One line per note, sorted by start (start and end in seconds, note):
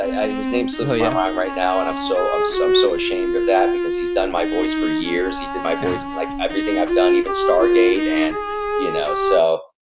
0.02 0.73 C4
0.73 1.44 D#4
1.44 2.16 C#4
2.16 2.52 G#4
2.52 2.88 F#4
2.88 4.33 F4
4.37 5.03 D#4
5.03 6.48 C#4
6.49 6.85 D#4
6.88 7.24 F4
7.26 7.59 G4
7.59 7.95 F4
7.95 8.30 D#4
8.30 9.02 G#4
9.06 9.39 G4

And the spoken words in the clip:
I, I his name slips oh, yeah? my mind right now, and I'm so I'm so, I'm so ashamed of that because he's done my voice for years. He did my voice like everything I've done, even Stargate, and you know, so